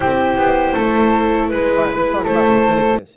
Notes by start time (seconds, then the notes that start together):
0.00 C4 E4 G4 C5
0.36 B3
0.74 A3 A4
1.48 G#3 B4
2.23 A3 A4 C5